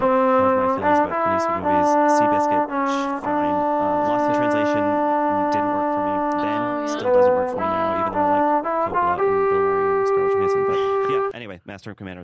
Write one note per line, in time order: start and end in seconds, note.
0.00 0.81 C4
0.82 1.09 D4
1.10 1.62 E4
1.62 2.68 D4
2.68 3.22 C#4
3.24 7.02 D4
7.02 7.56 B3
7.58 8.12 E4
8.12 8.63 D4
8.63 8.90 E4
8.93 9.17 F4
9.17 11.31 G4